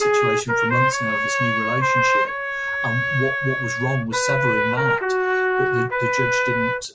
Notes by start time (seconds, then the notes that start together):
0.00 G#4
0.48 A#4
0.70 C5
0.91 C#5
1.81 C5
2.26 C#5
4.12 B4
4.76 A#4
5.01 F#4
5.90 B4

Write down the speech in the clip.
situation for months now of this new relationship, and what what was wrong was severing that. But the, the judge didn't